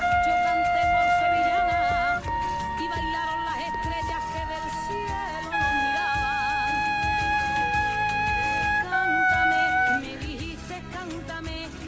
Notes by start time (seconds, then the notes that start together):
0.00 F5
2.21 A#5
5.51 G#5
8.90 F#5